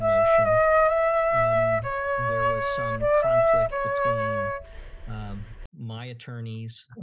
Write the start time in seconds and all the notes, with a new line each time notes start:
0.00 E5
0.44 D#5
0.88 E5
1.83 C#5
3.00 D5
3.22 E5
3.70 C#5